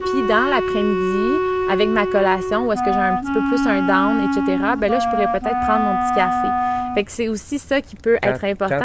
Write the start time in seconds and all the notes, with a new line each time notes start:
0.00 F#4
2.72 B3
3.21 C#4
4.85 A#3
5.40 B3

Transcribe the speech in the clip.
Puis dans l'après-midi, avec ma collation, où est-ce que j'ai un petit peu plus un down, etc., ben là, je pourrais peut-être prendre mon petit café. Fait que c'est aussi ça qui peut Quand- être important.